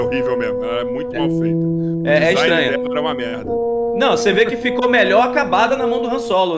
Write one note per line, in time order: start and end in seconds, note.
0.00 1.14 B3
1.14 2.28 E3
2.28 3.43 B3
3.46 4.62 A#3
4.62 5.77 B3
5.77 6.34 A#3